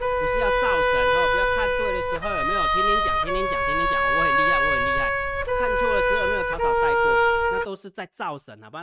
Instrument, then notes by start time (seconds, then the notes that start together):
oboe
0.00 B4
2.21 D#5
3.26 C#5
5.46 B4
6.58 A#4